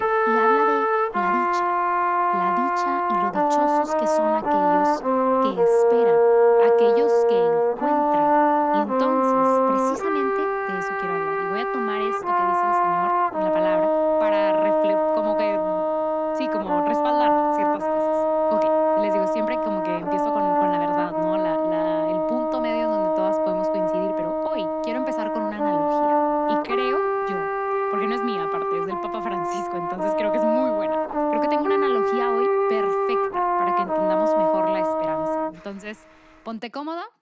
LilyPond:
\new Staff \with { instrumentName = "trombone" } { \time 4/4 \tempo 4 = 54 a'4 f'2 d'8 dis'8 | d'8 c'8 ais2 d'4 | c'4 g'2 f'4 | dis'2. d'4 |
dis'2 d'4 dis'4~ | dis'2. d'4 | g'2 f'4 dis'4 | d'8 g'4. f'8 dis'4. | }